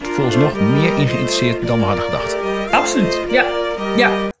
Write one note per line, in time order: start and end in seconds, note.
0.00 0.26 A#3
0.00 0.53 D4
0.00 0.53 F4
0.00 0.28 A#4
0.26 0.52 A3
0.26 0.55 C5
0.52 1.06 G3
0.52 1.06 G4
0.52 1.06 A#4
0.52 1.63 D#5
1.06 1.62 A3
1.06 2.14 F4
1.06 1.60 C5
1.63 2.18 A#3
1.63 2.71 A#4
1.63 2.42 D5
2.17 2.42 A3
2.17 2.68 G4
2.42 2.68 G3
2.42 2.67 D#5
2.67 3.22 A3
2.67 3.76 F4
2.67 3.25 C5
2.67 2.94 F5
2.99 3.26 D#5
3.25 3.76 A#3
3.25 4.31 A#4
3.25 3.77 D5
3.76 4.31 G3
3.76 4.31 G4
3.76 4.31 D#5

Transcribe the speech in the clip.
volgens nog meer in geïnteresseerd dan we hadden gedacht. Absoluut, ja. Ja,